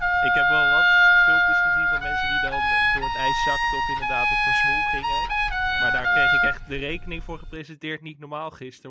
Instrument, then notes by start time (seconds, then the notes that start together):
oboe
0.00 F5
2.00 F#5
2.51 G#5
3.01 A#5
4.01 G#5
5.02 A#5
5.29 G#5
5.51 F#5
6.03 F5